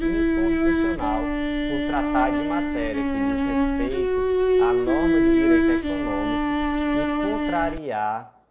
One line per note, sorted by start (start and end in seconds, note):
0.00 0.97 E4
1.00 2.92 D4
2.92 3.88 C#4
3.92 4.86 F#4
4.86 5.83 E4
5.83 7.76 D4